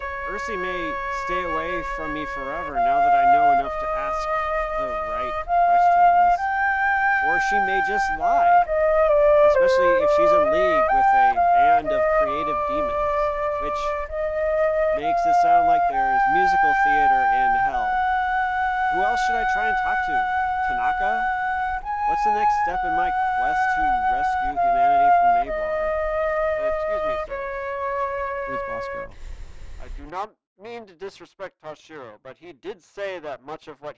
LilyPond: \new Staff \with { instrumentName = "flute" } { \time 4/4 \tempo 4 = 66 cis''2. f''4 | dis''2 f''4 g''4~ | g''4 f''8 dis''8 d''8 c''8 d''8 dis''8 | g''8 f''8 dis''8 d''2 dis''8~ |
dis''8 f''4 g''2 fis''8~ | fis''1 | gis''4 fis''2 f''4 | dis''2 cis''2 | }